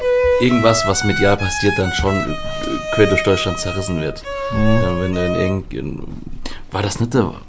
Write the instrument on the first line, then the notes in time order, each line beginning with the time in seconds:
violin
0.00 B4
0.48 E5
0.92 F#5
1.38 G#5
1.82 F#5
2.06 E5
2.27 D#5
4.24 C#5
5.12 D#5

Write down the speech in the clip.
irgendwas, was medial passiert, dann schon äh, quer durch Deutschland zerrissen wird. Mhm. Äh, wenn, wenn irgend, war das nicht der